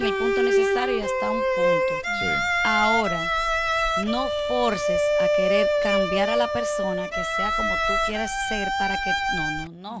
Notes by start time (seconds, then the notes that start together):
0.00 G4
1.02 C5
2.03 F5
3.03 E5
4.06 D5
7.11 E5
8.13 G5